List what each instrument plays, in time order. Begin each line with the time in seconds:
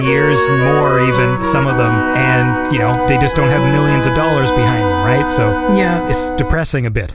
0.00 bassoon A#3, clarinet F#4, flute C#5, oboe C#5
0.57 bassoon B3, flute D#5
0.83 oboe B4
1.10 bassoon F#3, flute C#5
1.37 clarinet E4, oboe A#4
1.65 bassoon B2, clarinet D#4, oboe F#4, flute B4
2.74 bassoon B3, oboe B4, flute F#5
3.28 bassoon E3, clarinet E4, flute G#5
3.55 bassoon F#3
3.86 bassoon G#3
4.12 bassoon E3
4.37 bassoon B3, clarinet D#4, flute F#5